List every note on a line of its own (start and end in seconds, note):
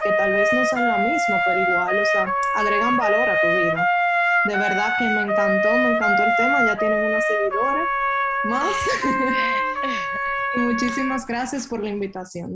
0.00 0.75 D#5
0.75 1.87 F5
1.87 2.24 D#5
2.25 3.00 C#5
3.00 3.75 D#5
3.76 4.51 F5
4.52 5.27 F#5
5.27 6.01 D#5
6.01 6.76 F5
6.77 7.50 D#5
7.50 9.00 C#5
9.00 9.74 C5
9.74 11.24 C#5